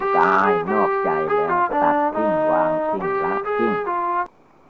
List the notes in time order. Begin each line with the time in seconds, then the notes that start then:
0.00 G4
0.43 G#4
0.67 G4
1.28 G#4
1.48 F4
1.71 D4
2.13 D#4
3.01 G4
3.44 G#4
3.86 F4